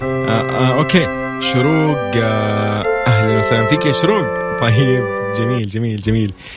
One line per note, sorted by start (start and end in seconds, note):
0.00 0.93 C3
0.00 2.81 G4
0.00 1.84 C5
0.00 1.41 E5
0.96 1.88 C4
1.41 1.86 F5
1.84 2.81 B3
1.84 2.78 D5
1.84 2.80 G5
2.81 3.27 A3
2.81 4.69 A4
2.81 4.70 C5
2.81 3.28 F5
3.27 3.72 G3
3.27 3.74 E5
3.72 4.66 F3
3.72 5.59 D5
4.69 5.59 G3
4.69 5.59 G4
4.69 5.59 B4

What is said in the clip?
آه آه okay. شروق آه أهلا وسهلا. فيك يا شروق؟ طيب جميل جميل جميل.